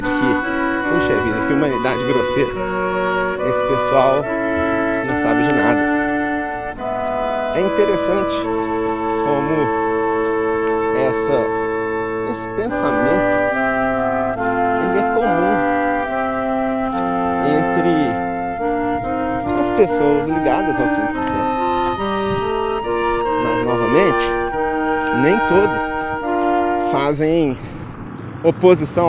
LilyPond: <<
  \new Staff \with { instrumentName = "flute" } { \time 4/4 \tempo 4 = 71 b'2. cis''4 | d''4 e''4 fis''2 | e''4 d''4 cis''2~ | cis''2. d''4 |
e''4 f''2 e''4 | f''1 | g''4 a''4 ais''2~ | ais''8 g''2~ g''8 f''4 | }
  \new Staff \with { instrumentName = "oboe" } { \time 4/4 fis'2 b'4 ais'4 | b'4 a'2. | b'2 a'2~ | a'2. g'4~ |
g'4 f'4 g'2 | a'2 ais'2~ | ais'4 dis''2 d''8 c''8 | d''4 ais'2. | }
  \new Staff \with { instrumentName = "clarinet" } { \time 4/4 d'8 e'8 fis'8 e'8 fis'2~ | fis'4 e'4 d'2 | b4 e'2.~ | e'2. d'4 |
c'8 b8 c'4 d'4 c'4~ | c'2 d'8 dis'8 f'8 d'8 | dis'4. f'8 g'4 f'8 dis'8 | f'4 dis'2 f'4 | }
  \new Staff \with { instrumentName = "bassoon" } { \time 4/4 b8 cis'8 d'8 cis'8 b4 fis4 | b4 cis'4 d'2 | gis2 a2~ | a2. b4 |
c'4 a4 b4 c'4 | f2 ais8 c'8 d'8 ais8 | dis'8 d'8 c'4 g8 a8 ais4~ | ais4 dis4 dis'4 d'4 | }
>>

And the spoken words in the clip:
de que, puxa vida, que humanidade grosseira, esse pessoal não sabe de nada. É interessante como essa, esse pensamento ele é comum entre as pessoas ligadas ao quinto sistema. Mas novamente, nem todos fazem oposição